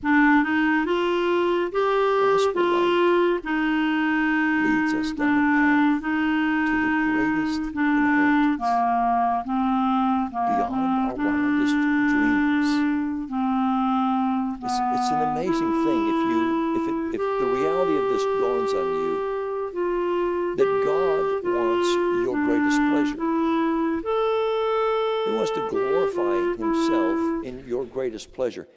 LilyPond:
\new Staff \with { instrumentName = "clarinet" } { \time 4/4 \tempo 4 = 70 d'8 dis'8 f'4 g'4 f'4 | dis'2 d'4 dis'4~ | dis'4 d'4 ais4 c'4 | ais8 c'8 d'2~ d'8 c'8~ |
c'4 b4 e'2 | g'2. f'4 | g'4 f'4 d'4 e'4 | a'2 g'8 f'8 e'4 | }